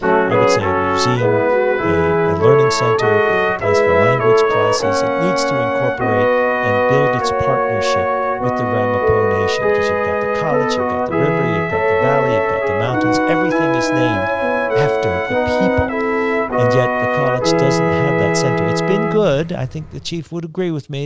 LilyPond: <<
  \new Staff \with { instrumentName = "trumpet" } { \time 4/4 \tempo 4 = 100 fis'8 gis'8 a'4 b'2 | cis''4 dis''4 e''4 cis''4 | fis''2 dis''2 | cis''2 dis''2~ |
dis''2~ dis''8 e''4.~ | e''4. fis''4 gis''4.~ | gis''8 fis''2 e''4 dis''8~ | dis''4 e''2. | }
  \new Staff \with { instrumentName = "horn" } { \time 4/4 cis'4 fis'4 e'8 fis'8 gis'4 | a'2 b'4 a'8 b'8 | cis''2 b'2 | cis''2 b'2~ |
b'2.~ b'8 cis''8~ | cis''4. b'2 cis''8~ | cis''4. b'4 a'4 b'8~ | b'1 | }
  \new Staff \with { instrumentName = "trombone" } { \time 4/4 a8 b8 cis'4 b4 e'4~ | e'4 fis'4 e'4. dis'8 | cis'2 fis'2~ | fis'1 |
gis'4. a'8 fis'8 gis'4 a'8~ | a'4 gis'8 fis'4 e'4.~ | e'4. dis'4 e'4 fis'8~ | fis'4 gis'2. | }
  \new Staff \with { instrumentName = "tuba" } { \time 4/4 fis2 gis4 e4 | a4 gis8 fis8 gis4 a4 | ais2 b2 | ais2 b4 a4 |
gis4. b4 e4 a8 | b8 cis'4 dis'4 e'8 dis'8 cis'8 | b8 a4 b8 c'4. b8~ | b4 e2. | }
>>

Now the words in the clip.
I would say, a museum, a, a learning center, a place for language classes. It needs to incorporate and build its partnership with the Ramapo Nation because you've got the college, you've got the river, you've got the valley, you've got the mountains. Everything is named after the people. And yet the college doesn't have that center. It's been good. I think the chief would agree with me.